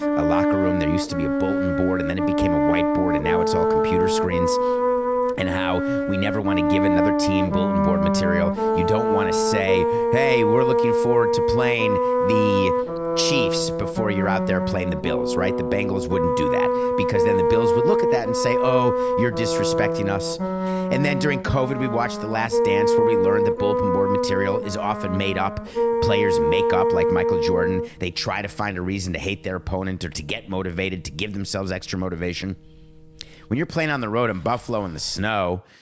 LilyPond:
\new Staff \with { instrumentName = "bassoon" } { \time 4/4 \tempo 4 = 56 d'4 cis'4 d'4 a4 | b4 cis'4 d'4 g4 | a4 ais2 b4 | e4 fis4 b,4 b4 |
ais4 b4 e4 fis4 | gis4 ais4 b4 gis4 | ais2 dis2~ | dis1 | }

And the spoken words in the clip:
a locker room. There used to be a bulletin board, and then it became a whiteboard, and now it's all computer screens and how we never want to give another team bulletin board material. You don't want to say, hey, we're looking forward to playing the Chiefs before you're out there playing the Bills, right? The Bengals wouldn't do that because then the Bills would look at that and say, oh, you're disrespecting us. And then during COVID, we watched The Last Dance where we learned that bulletin board material is often made up. Players make up, like Michael Jordan. They try to find a reason to hate their opponent or to get motivated, to give themselves extra motivation. When you're playing on the road in Buffalo in the snow,